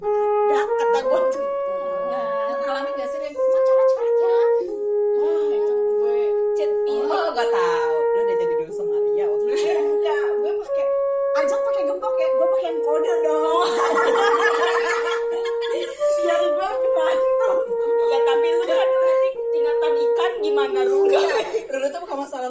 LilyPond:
\new Staff \with { instrumentName = "horn" } { \time 4/4 \tempo 4 = 90 gis'4 ais'8 c''8 cis''2~ | cis''4 c''4 ais'4 gis'4~ | gis'2. ais'4~ | ais'4 gis'2. |
cis''2 c''4 ais'4~ | ais'1 | d''4 c''4. ais'4. | c''4 ais'4. gis'8 g'4 | }